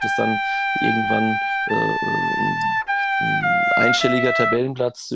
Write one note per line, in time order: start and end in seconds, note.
0.00 1.69 G5
1.69 2.83 A5
2.86 3.42 G5
3.42 3.99 F5
3.99 4.57 E5